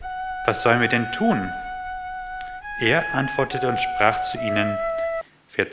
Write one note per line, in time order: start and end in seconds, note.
0.01 2.61 F#5
2.61 3.48 G#5
3.48 4.35 F#5
4.35 5.21 E5